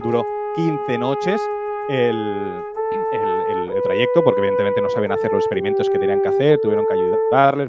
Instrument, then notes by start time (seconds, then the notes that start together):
horn
0.00 G#4
2.75 A4
3.68 B4
5.06 A4
5.51 G4
6.47 A4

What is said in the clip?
duró 15 noches el, el- el- el trayecto, porque evidentemente no sabían hacer los experimentos que tenían que hacer, tuvieron que ayudarles,